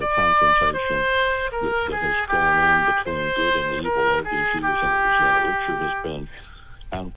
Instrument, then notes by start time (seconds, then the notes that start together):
oboe
0.00 D5
0.73 C5
1.51 A#4
1.91 G#4
2.28 G4
3.05 C5
3.83 A#4
4.24 G#4
4.62 G4